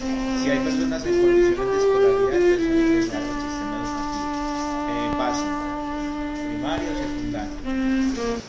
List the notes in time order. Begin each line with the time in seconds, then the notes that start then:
0.00 C4
1.04 F4
1.56 G4
2.32 F4
2.58 E4
3.11 D4
7.63 C4
8.16 A#3